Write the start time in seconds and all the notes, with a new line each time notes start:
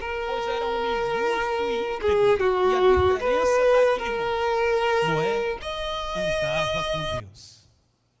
0.00 A#4
2.01 G#4
2.39 F#4
3.20 B4
3.98 A#4
5.61 D#5